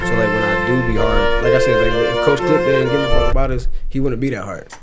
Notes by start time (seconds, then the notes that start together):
0.00 F3 F4 A4 C5
0.95 A#3 A#4 D5
1.40 A3 C5
1.91 A#3 D5
2.15 A#4
2.38 F3 A4 C5
2.61 A3 C5
2.83 A#3 A#4 D5
3.09 A4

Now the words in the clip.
So like when I do be hard, like I said, like if Coach Clip didn't give a fuck about us, he wouldn't be that hard.